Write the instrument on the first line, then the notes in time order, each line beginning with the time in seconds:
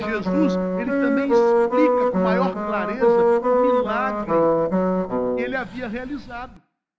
bassoon
0.00 G#3
0.24 F#3
0.85 C#4
1.28 A#3
1.69 B3
2.12 F#3
2.53 G#3
3.00 A#3
3.41 B3
3.83 G#3
4.26 E3
4.70 F#3
5.08 B2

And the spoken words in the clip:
Jesus, ele também explica com maior clareza o milagre que ele havia realizado.